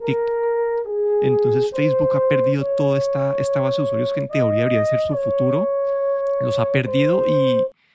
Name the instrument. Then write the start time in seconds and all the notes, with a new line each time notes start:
horn
0.00 A#4
0.85 G#4
1.72 C5
2.58 C#5
4.29 D#5
5.12 C#5
6.84 C5